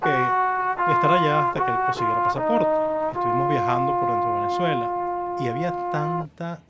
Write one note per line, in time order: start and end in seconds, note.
0.02 0.77 F#4
0.77 1.55 F4
1.57 1.96 F#4
1.96 2.35 F4
2.37 3.13 D#4
3.13 6.25 F4